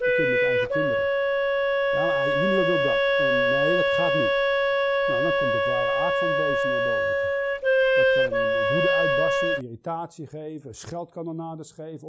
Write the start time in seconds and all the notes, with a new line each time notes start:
0.00 B4
0.69 C#5
7.61 C5
8.30 C#5